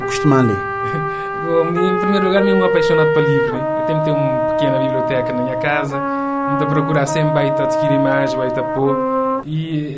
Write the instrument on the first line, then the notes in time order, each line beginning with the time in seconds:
trombone
0.00 G4
1.75 G#4
2.35 A#4
3.53 D#4
5.90 C#4
7.05 D#4
8.84 C4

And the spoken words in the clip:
costuma ler? Bom, em primeiro lugar, eu um apaixonado por livro. Né? Eu tenho, tenho uma pequena biblioteca na minha casa, me a procurar sempre vai adquirir mais, vai pôr. E,